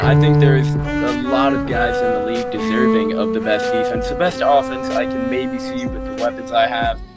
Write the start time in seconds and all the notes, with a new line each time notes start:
0.01 D3
0.84 D4
1.24 C#4
1.72 B3
2.57 A3
3.43 B3
4.29 C4